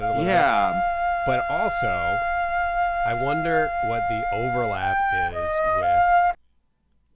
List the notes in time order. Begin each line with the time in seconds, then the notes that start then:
0.00 F5
4.80 G5
5.32 D#5
5.81 F5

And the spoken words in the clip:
it a little bit Yeah. but also I wonder what the overlap is with